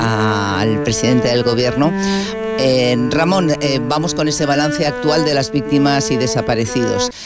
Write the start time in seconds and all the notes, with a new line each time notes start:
0.01 A3
0.48 D3
0.89 A3
1.36 B3
1.61 A3
1.82 G3
2.24 A3
2.70 D3
4.38 D4
4.85 B3
5.30 A3
6.67 B3